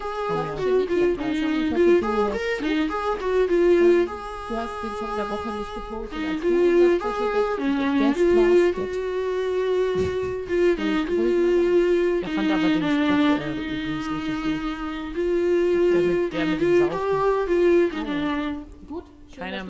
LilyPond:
\new Staff \with { instrumentName = "viola" } { \time 4/4 \tempo 4 = 103 gis'4 fis'8 f'8 dis'4 f'8 gis'8 | ais'8 dis'8 gis'8 fis'8 f'4 gis'4~ | gis'2~ gis'8 dis'8 f'4 | gis'4 cis'4 f'4 fis'4~ |
fis'2 f'8 dis'8 f'4~ | f'4 dis'4 d'4 dis'4~ | dis'2 f'2 | dis'8 f'8 g'4 f'8. dis'16 d'4 | }